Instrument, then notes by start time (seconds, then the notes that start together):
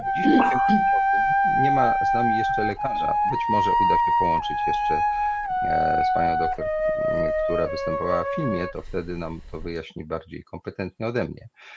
flute
0.00 G5
2.76 G#5
3.30 A#5
4.39 G#5
5.45 F#5
6.58 D#5
7.66 C#5